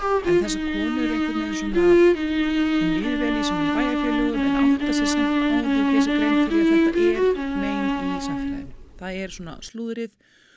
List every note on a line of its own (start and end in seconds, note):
0.00 0.22 G4
0.25 0.43 F4
0.43 1.72 D#4
1.74 2.14 F4
2.14 3.01 D#4
3.03 4.32 D4
4.33 4.77 C#4
4.80 5.63 D4
5.63 6.05 C#4
6.05 6.48 D4
6.50 6.93 E4
6.93 7.15 F4
7.15 7.35 F#4
7.35 8.64 C#4